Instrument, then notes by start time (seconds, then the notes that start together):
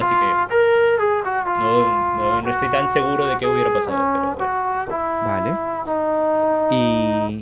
trombone
0.00 F4
0.50 A#4
0.98 G#4
1.25 F#4
1.45 F4
2.44 F#4
3.42 G#4
3.88 C#4
4.39 F#4
4.90 E4
5.85 D#4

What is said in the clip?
así que no, no, estoy tan seguro de qué hubiera pasado, pero bueno. Vale. Y...